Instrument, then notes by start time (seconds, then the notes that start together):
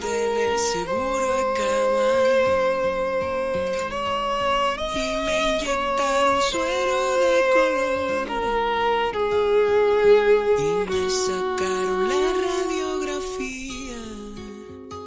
violin
0.00 A#4
0.86 C5
3.91 C#5
4.77 D#5
5.66 C#5
6.52 C5
8.28 A#4
9.13 G#4
10.87 F#4